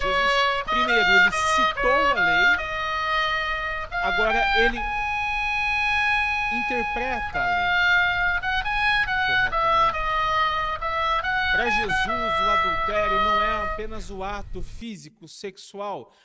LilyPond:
\new Staff \with { instrumentName = "oboe" } { \time 4/4 \tempo 4 = 139 cis''4. dis''8 f''4 dis''4 | cis''4 f''4 dis''2~ | dis''4 f''4 g''4 gis''4~ | gis''1~ |
gis''4 f''2~ f''8 fis''8 | gis''4 fis''4 e''4 dis''4~ | dis''4 e''4 fis''4 gis''8 fis''8 | e''2 dis''2 | }